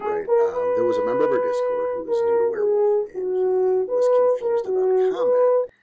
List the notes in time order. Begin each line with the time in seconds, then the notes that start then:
0.00 G#4
0.27 A#4
0.52 B4
2.07 A#4
2.54 G#4
3.14 F#4
3.87 B4
4.41 A#4
4.64 F#4
5.15 B4